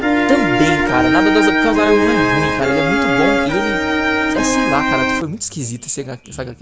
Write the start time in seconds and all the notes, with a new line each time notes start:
0.00 D4 F4 A#4 F5
0.87 D#4 G5
1.74 G#3 C5 G#5
2.60 C#4 G#4 F5
3.48 D#4 A#4 G5
4.35 C4 C5 G#5
4.77 G5